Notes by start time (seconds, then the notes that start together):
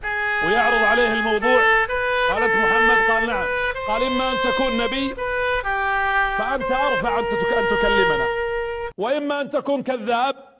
0.02 G#4
1.40 A4
1.88 B4
2.35 A4
3.29 B4
3.74 C5
5.17 B4
5.63 G4
6.59 C5
7.03 A#4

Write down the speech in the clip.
ويعرض عليه الموضوع. قال أنت محمد؟ قال نعم. قال إما أن تكون نبي فأنت أرفع أن تكلمنا. وإما أن تكون كذاب